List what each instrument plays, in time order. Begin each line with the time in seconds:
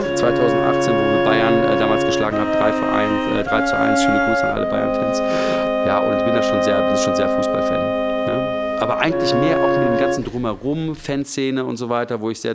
0.00 cello C#3, horn F4, saxophone G#4, clarinet C#5
2.29 cello C4, horn D#4, clarinet D#5
3.42 horn C#4, cello C#4, clarinet F5
4.54 cello G#3, horn C4, clarinet D#5
9.07 cello C#3, horn F4, clarinet C#5